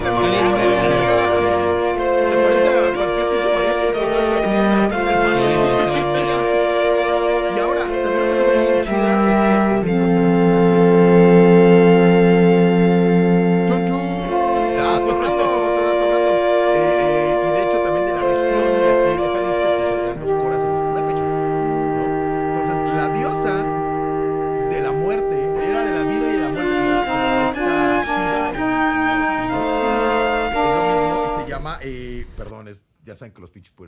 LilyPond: <<
  \new Staff \with { instrumentName = "violin" } { \time 4/4 \tempo 4 = 61 d''2 c''4 d''4 | dis''4 f''8 dis''8 d''2 | c''4 e''4 f''2~ | f''2.~ f''8 d''8~ |
d''2~ d''8 c''4 d''8~ | d''8 dis''2.~ dis''8~ | dis''2. f''4 | gis''4 g''4 f''2 | }
  \new Staff \with { instrumentName = "viola" } { \time 4/4 ais'2 c''4 ais'4~ | ais'4 c''4 ais'2 | c''4 ais'4 a'2~ | a'2~ a'8 c''4 ais'8~ |
ais'2~ ais'8 c''4 ais'8~ | ais'1~ | ais'1~ | ais'2 c''4 ais'4 | }
  \new Staff \with { instrumentName = "saxophone" } { \time 4/4 f'1 | g'4 f'2.~ | f'4 g'4 c'2~ | c'2~ c'8 f'4.~ |
f'1~ | f'8 g'2.~ g'8~ | g'2. f'8 dis'8 | f'8 d'8 dis'2 d'4 | }
  \new Staff \with { instrumentName = "cello" } { \time 4/4 ais,4 ais4 a4 ais4 | a8 g8 a4 ais2 | a4 g4 f2~ | f2~ f8 a4 ais8~ |
ais2~ ais8 a4 ais8~ | ais8 dis2.~ dis8~ | dis2 dis'4 d'8 c'8 | d'8 ais8 dis'4 a4 ais4 | }
>>